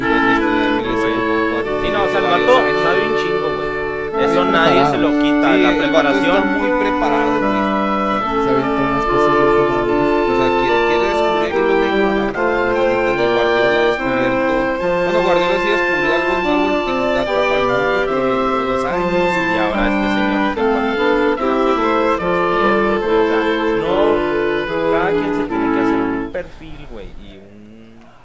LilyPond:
<<
  \new Staff \with { instrumentName = "oboe" } { \time 4/4 \tempo 4 = 73 a'8 b'8 cis''4 d''2~ | d''4 e''4 fis''2~ | fis''4 e''4. d''4. | a''2 g''4 f''8 g''8~ |
g''2 a''2~ | a''4 g''8 f''8 e''4 a''4 | g''4 f''4 e''4 d''4 | c''4 b'2 a'4 | }
  \new Staff \with { instrumentName = "violin" } { \time 4/4 e'4 a'2.~ | a'1 | b'2 a'2~ | a'4 d''4 g'4 c''4 |
d''4 c''2. | d''2 c''2~ | c''8 b'8 a'4 g'8 c''8 a'4~ | a'2 gis'4 e'4 | }
  \new Staff \with { instrumentName = "clarinet" } { \time 4/4 cis'8 d'8 e'4 fis'2~ | fis'4 cis'4 d'2~ | d'2 cis'4 f'4~ | f'2 e'4 f'4~ |
f'4 e'4 f'2~ | f'4 g'2 f'8 e'8 | d'4 c'8 d'8 e'4 f'4 | e'4 f'4 e'8 d'8 cis'4 | }
  \new Staff \with { instrumentName = "bassoon" } { \time 4/4 a2 d2~ | d4 a4 d'4 cis'4 | b8 a8 g4 a4 d4 | d'8 c'8 ais8 a8 ais8 g8 a4 |
ais4 c'4 f4 f'8 e'8 | d'8 c'8 b4 c'4 f4 | g4 a8 b8 c'8 a8 f8 g8 | a4 d4 e4 a,4 | }
>>